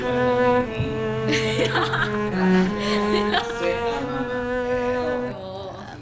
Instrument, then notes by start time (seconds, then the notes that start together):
cello
0.01 B3
0.65 A3
1.99 G#3
2.32 F#3
2.67 G#3
3.35 A#3
4.01 B3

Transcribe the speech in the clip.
hubungan kami ini se ama mater. oh